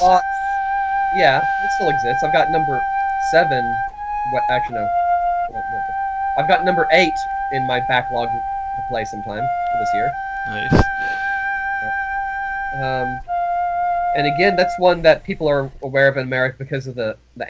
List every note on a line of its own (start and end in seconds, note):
0.00 3.90 G5
3.91 4.69 G#5
4.70 5.47 F5
5.47 9.36 G5
9.36 10.11 F5
10.11 13.23 G5
13.27 14.83 F5